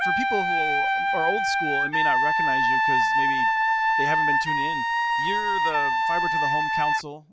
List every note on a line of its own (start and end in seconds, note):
0.00 1.91 G5
1.92 4.45 A5
4.45 5.72 A#5
5.72 7.00 A5